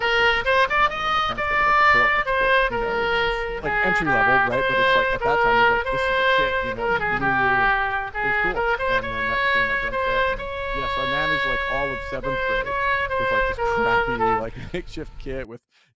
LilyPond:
\new Staff \with { instrumentName = "oboe" } { \time 4/4 \tempo 4 = 133 ais'4 c''8 d''8 dis''4 d''4~ | d''4 c''4 ais'2 | gis'4 g'4 c''4. ais'8~ | ais'4 c''2 ais'8 gis'8 |
g'2 gis'4 ais'8 c''8 | cis''2 c''4 cis''4~ | cis''2. c''4 | cis''4 c''4 ais'4. a'8 | }